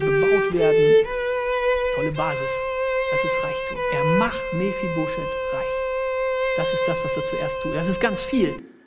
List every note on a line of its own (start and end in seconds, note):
0.00 0.52 G4
0.57 1.04 A4
1.04 2.11 B4
2.15 3.75 C5
3.75 4.29 B4
4.30 8.58 C5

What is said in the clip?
bebaut werden. Tolle Basis. Das ist Reichtum. Er macht Mephibosheth reich. Das ist das, was er zuerst tut. Das ist ganz viel.